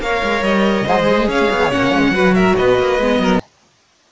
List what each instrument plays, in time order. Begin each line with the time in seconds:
0.00 cello A#3, viola A#4, violin C#5 F5
0.23 cello G#3
0.41 cello G3, violin D#5
0.86 cello G#3, viola G#4, violin C5
1.27 cello C#4, violin C#5 F5
1.50 cello B3
1.70 cello A#3, viola C#4, violin F#5
1.94 cello G#3
2.11 cello F#3, viola F#4, violin B4
2.34 violin A#4 E5
2.56 cello B3, violin B4 D#5
2.78 cello A#3
2.98 cello G#3, viola B3
3.19 cello F#3, violin A#4